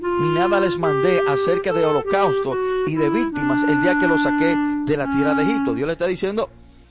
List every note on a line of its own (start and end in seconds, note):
0.00 0.80 F4
0.80 1.63 G4
1.66 2.04 A4
2.04 2.45 G4
2.47 2.89 F#4
2.92 3.31 E4
3.31 4.97 D4
4.99 5.82 C#4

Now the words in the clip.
ni nada les mandé acerca de holocausto y de víctimas el día que los saqué de la tierra de Egipto. Dios le está diciendo,